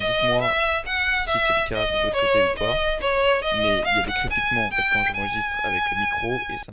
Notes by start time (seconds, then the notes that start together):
0.00 D#5
0.40 E5
0.86 F#5
1.26 E5
1.74 D#5
2.13 C#5
2.56 D#5
3.01 C#5
3.41 D#5
3.85 F5
4.08 F#5
4.30 G#5
4.70 G5
5.13 G#5